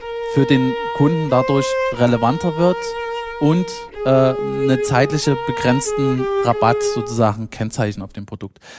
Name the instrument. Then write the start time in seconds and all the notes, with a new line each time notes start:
violin
0.00 A#4
1.30 C5
1.94 A#4
3.94 G#4
5.22 A#4
5.85 G#4
6.17 G4
6.52 G#4